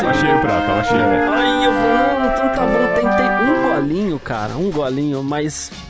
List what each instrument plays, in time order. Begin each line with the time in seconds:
0.00 bassoon C4, clarinet D#4, oboe G4, flute G5
0.24 bassoon A#3
0.42 bassoon G#3, oboe C5, flute F5
0.85 bassoon A#3, clarinet D4, oboe A#4
1.09 oboe G#4
1.30 bassoon B3, oboe G4, flute G5
1.73 flute F5
2.14 bassoon C4, clarinet C4, flute E5
2.56 bassoon F3, oboe A4, flute D5
2.77 clarinet B3
2.89 clarinet A3
3.01 bassoon G3, clarinet B3, oboe G4
3.43 bassoon C3, clarinet E4, flute C5